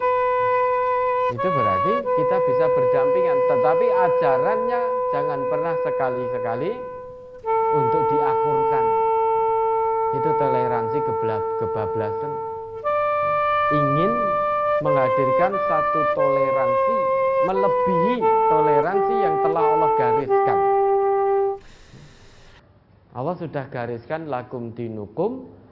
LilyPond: \new Staff \with { instrumentName = "saxophone" } { \time 4/4 \tempo 4 = 89 b'2 cis''4 b'4~ | b'1~ | b'2. a'4~ | a'1~ |
a'2. d''4~ | d''2 c''4 d''4 | c''2 b'4 a'4 | g'4 a'4 g'2 | }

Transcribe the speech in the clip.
Itu berarti kita bisa berdampingan. Tetapi ajarannya jangan pernah sekali-sekali untuk diakurkan Itu toleransi kebablasan. Ingin menghadirkan satu toleransi melebihi toleransi yang telah Allah gariskan. Allah sudah gariskan lakum dinukum